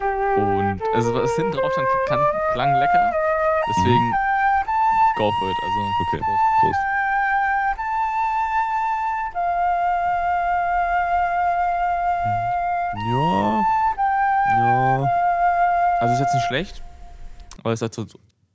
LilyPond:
\new Staff \with { instrumentName = "flute" } { \time 4/4 \tempo 4 = 116 g'4. a'8 ais'4 c''4 | d''8 dis''8 f''4 dis''4 ais''4 | g''4 a''4 ais''2 | a''4 g''2 a''4~ |
a''2 f''2~ | f''1~ | f''4 ais''4 a''4 g''4~ | g''4 f''2. | }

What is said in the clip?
Und also was hinten drauf stand, kann, klang lecker. Deswegen go for it. Also Okay. Prost. Prost. Ja. Ja. Also ist jetzt nicht schlecht, aber es hat so,